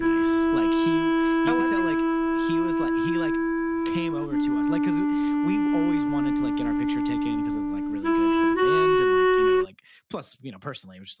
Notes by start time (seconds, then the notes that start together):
0.00 E4
4.28 D4
8.03 E4
8.55 F#4